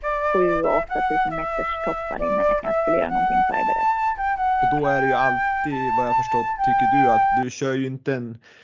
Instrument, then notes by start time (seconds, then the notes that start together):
flute
0.02 D5
0.63 E5
0.88 F#5
1.30 E5
2.18 D5
2.63 E5
3.08 F#5
3.51 A5
4.17 G5
4.36 F#5
4.82 G5
5.70 A5
6.57 G5